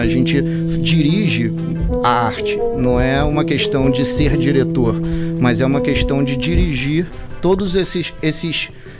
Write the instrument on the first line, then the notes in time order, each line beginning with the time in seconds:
tuba
0.00 E3
1.88 B3
2.36 G#3
2.58 A#3
2.82 B3
3.31 E3
3.57 G#3
3.81 B3
4.29 E3
5.70 B3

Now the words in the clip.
A gente dirige a arte, não é uma questão de ser diretor, mas é uma questão de dirigir todos esses, esses